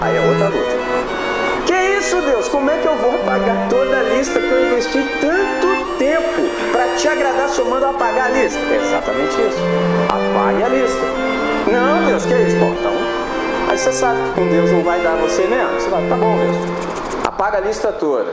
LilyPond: <<
  \new Staff \with { instrumentName = "violin" } { \time 4/4 \tempo 4 = 113 e''4 dis''8 e''8 fis''4 dis''4~ | dis''4 d''2 dis''4 | f''4 g''4 a''4 ais''4~ | ais''2. a''4 |
g''8 f''8 e''4 d''2 | e''4 f''4 g''4 a''4 | g''2. c''4 | f''8 dis''8 cis''4 c''2 | }
  \new Staff \with { instrumentName = "violin" } { \time 4/4 b'2 cis''4 b'4~ | b'2. c''4 | ais'2 c''4 d''4~ | d''2. c''4 |
d''4 c''2 b'4 | c''2 ais'4 a'4 | d''4 c''4. ais'8 a'4 | c''4. ais'8 a'2 | }
  \new Staff \with { instrumentName = "viola" } { \time 4/4 gis'4 fis'2.~ | fis'2 g'2 | f'4 dis'2 f'4~ | f'2.~ f'8 e'8 |
d'4 g'4 a'4 g'4~ | g'4 c'8 d'8 e'4 f'4~ | f'4 e'8 f'8 g'4 f'4~ | f'1 | }
  \new Staff \with { instrumentName = "cello" } { \time 4/4 e4 b4 ais4 b4~ | b2 g4 c'4 | d'4 dis'4 c'4 ais4~ | ais2. a4 |
b4 c'4 f4 g4 | c'4 a4 g4 f4 | ais4 c'4 c4 f4 | a4 ais4 f2 | }
>>